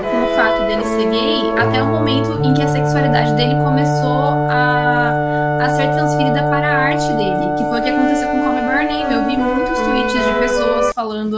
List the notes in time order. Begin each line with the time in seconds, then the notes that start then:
0.00 G#3 E4 B4 E5
0.79 A3 A4 C#5
1.58 A2
2.35 D3 D4 F#5
7.81 D4
8.98 C#4
9.38 B3 B4
9.77 A3
10.14 G#3 B3 E5
10.54 D5